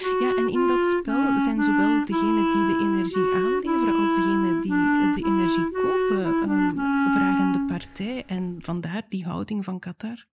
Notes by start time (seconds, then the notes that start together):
0.00 F#4
0.51 F4
1.03 C#4
1.54 D4
2.09 E4
3.10 F#4
3.63 E4
4.66 D4
5.20 E4
5.71 F#4
6.21 E4
6.46 D4
6.74 C#4